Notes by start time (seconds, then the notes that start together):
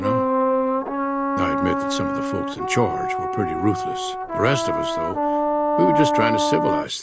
0.00 C4
0.87 C#4
2.58 F#4
4.28 E4
5.14 D4